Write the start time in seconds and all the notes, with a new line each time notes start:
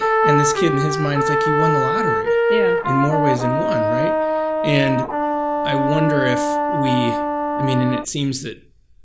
0.00 A4
0.55 G4
1.14 A4
2.25 A#4
2.84 F4
3.10 D4
3.38 D#4
5.10 D4